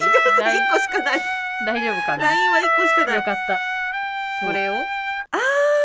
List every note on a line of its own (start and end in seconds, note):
0.00 0.44 E5
0.44 0.88 G5
0.88 1.74 F#5
1.74 2.18 G#5
2.19 2.62 A5
2.62 3.06 E5
3.06 3.92 F#5
3.92 5.24 G5